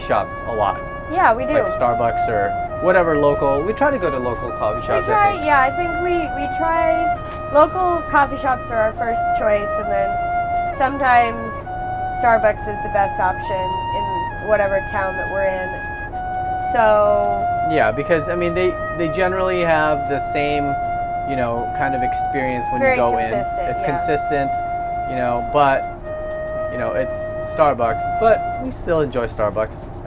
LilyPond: \new Staff \with { instrumentName = "flute" } { \time 4/4 \tempo 4 = 67 cis''4. dis''8 f''4 dis''4 | cis''4 dis''4 f''4 fis''8 f''8 | dis''2 f''8 dis''8 f''4 | cis''4 fis''4 gis''4 ais''4 |
gis''2 fis''4 f''4 | dis''2 f''2 | fis''4 gis''8 fis''8 f''2~ | f''4 dis''2 f''4 | }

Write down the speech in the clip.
shops a lot, Yeah, we do. like Starbucks or whatever local. We try to go to local coffee shops. I try, think. yeah, I think we we try local coffee shops are our first choice and then sometimes Starbucks is the best option in whatever town that we're in. So, Yeah, because I mean they they generally have the same, you know, kind of experience when you go in. It's yeah. consistent, you know, but you know, it's Starbucks, but we still enjoy Starbucks